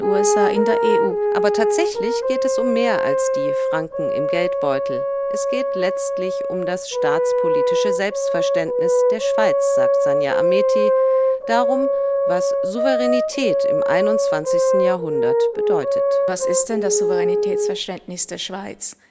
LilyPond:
\new Staff \with { instrumentName = "horn" } { \time 4/4 \tempo 4 = 108 gis'4 ais'4 gis'4. ais'8 | c''2. cis''4~ | cis''1~ | cis''8 b'2 cis''4 b'8~ |
b'8 cis''2 c''4.~ | c''8 cis''2~ cis''8 dis''4 | cis''2 c''4 ais'4 | gis'8 cis''4 c''8 gis'2 | }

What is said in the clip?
USA, in der EU. Aber tatsächlich geht es um mehr als die Franken im Geldbeutel. Es geht letztlich um das staatspolitische Selbstverständnis der Schweiz, sagt Sanja Ameti, darum, was Souveränität im 21. Jahrhundert bedeutet. Was ist denn das Souveränitätsverständnis der Schweiz?